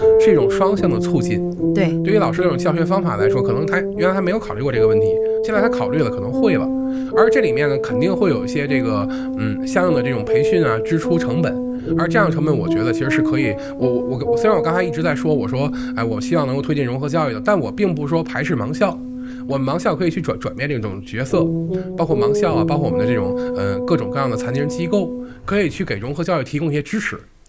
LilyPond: \new Staff \with { instrumentName = "tuba" } { \time 4/4 \tempo 4 = 76 a8 g8 f4 e4 f4 | g4 gis4 a4 b4 | c'4 a4 b4 c'4~ | c'8 b8 a4 b4 e4 |
e'8 dis'8 cis'8 b8 ais4 b4~ | b1~ | b2. e8 fis8 | gis8 e8 b2. | }